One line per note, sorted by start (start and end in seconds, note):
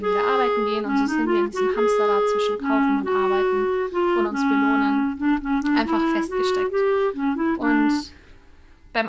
0.00 0.85 G#4
0.85 1.06 C#4
1.07 1.25 D#4
1.25 1.47 F4
1.53 1.73 F#4
1.73 2.59 G#4
2.59 3.02 C#4
3.02 3.89 F#4
3.91 4.30 F4
4.30 5.17 C#4
5.17 5.39 D4
5.41 5.61 C#4
5.61 5.83 D4
5.84 6.27 E4
6.27 6.70 F#4
6.70 7.13 G4
7.13 7.35 C#4
7.35 7.57 E4
7.58 8.02 D4